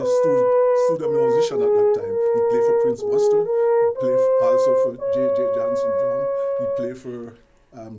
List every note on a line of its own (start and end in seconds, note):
0.00 0.98 B4
1.01 1.49 A#4
1.49 1.99 G#4
1.99 2.97 A#4
2.98 3.45 G#4
3.45 3.94 A#4
3.95 4.93 C5
4.98 6.95 C#5